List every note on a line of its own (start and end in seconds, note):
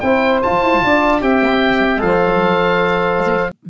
0.00 0.42 C4
0.00 0.42 E4
0.00 0.83 C5
0.00 0.40 G5
0.42 1.20 F4
0.42 0.62 F4
0.42 1.22 A5
0.62 0.82 E4
0.83 1.22 D4
0.83 1.22 D5
1.20 2.01 C4
1.20 1.98 G4
1.20 2.02 E5
1.20 2.01 G5
1.98 3.51 F3
1.98 3.48 A4
1.98 3.51 F5
2.05 3.52 C5